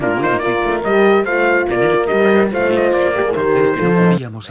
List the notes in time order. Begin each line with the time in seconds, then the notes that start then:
0.00 A#3 D4 F4 A#4
0.22 D#4 C5
0.39 F4 A#4 D5
0.63 A3
0.84 G3 G4 D#5
1.24 A3 F4 C5 F5
1.68 A#3 A#4 D5
2.06 G4 D#5
2.12 G3
2.51 A3 F4 C5 F5
2.75 D#5
2.92 A#3 D5
3.14 G4 A#4
3.24 G#4
3.36 D#3 G4 C5
3.76 F3 F4 A4
3.96 D#4